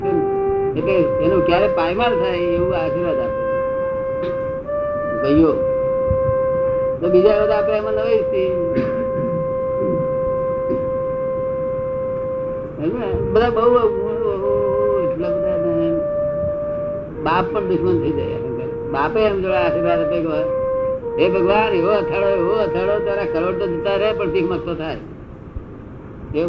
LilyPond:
\new Staff \with { instrumentName = "horn" } { \time 4/4 \tempo 4 = 77 g'4 c''4. b'8 c''4~ | c''2 d''4 c''4~ | c''4 d''4 c''2~ | c''1~ |
c''8 ais'2 c''4 d''8~ | d''2 ais'2~ | ais'4 d''4 c''4 ais'4~ | ais'1 | }